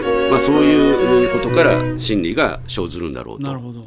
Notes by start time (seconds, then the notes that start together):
0.00 A#3 C#4 F#4 C#5
0.51 B3 D#5
0.74 B3
0.97 F#3 C#5
1.25 A#3
1.47 B2 D#4 B4